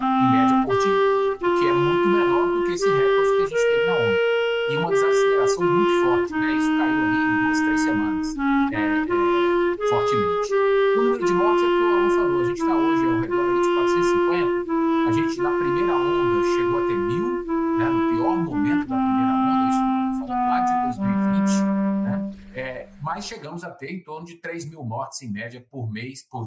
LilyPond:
\new Staff \with { instrumentName = "clarinet" } { \time 4/4 \tempo 4 = 86 c'4 g'4 f'2 | g'4 ais'2 g'4 | f'4 dis'2. | cis'8 dis'8 f'4 gis'4 g'4 |
f'2 e'4 f'4~ | f'4 e'4 f'2~ | f'4 e'4. d'8 c'4~ | c'4 b4 g2 | }